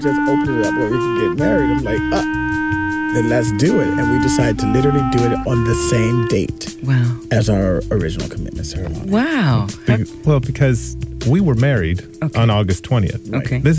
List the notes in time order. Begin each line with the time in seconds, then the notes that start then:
0.00 D4
0.45 D#4
0.89 F4
1.36 D4
1.83 D#4
3.65 D4
4.55 C4
5.48 F4
6.35 E4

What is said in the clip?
just opened it up where we can get married. I'm like, uh, then let's do it. And we decided to literally do it on the same date Wow. as our original commitment ceremony. Wow. Be- Well, because we were married Okay. on August 20th. Okay. This